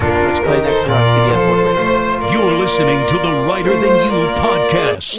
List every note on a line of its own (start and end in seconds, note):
0.00 0.43 A#3
0.00 0.44 D4
0.00 0.45 F4
0.00 0.65 A#4
0.45 0.85 D#3
0.45 0.87 D#4
0.45 0.64 G4
0.64 0.86 A4
0.64 0.88 C5
0.85 1.30 A#2
0.85 4.95 F4
0.85 1.33 A#4
0.85 1.31 D5
1.31 1.76 F3
1.31 1.75 A4
1.31 2.19 C5
1.75 2.21 A3
1.75 2.18 C5
2.18 3.65 A#3
2.18 3.62 A#4
2.18 3.64 D5
3.63 4.09 A3
3.63 4.07 C5
3.63 4.09 C5
4.08 4.95 A#3
4.08 4.74 A#4
4.08 4.95 D5
4.76 4.95 G#4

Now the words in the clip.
I'm gonna explain next year on CBS Sports Radio. You're listening to the Reiter Than You podcast.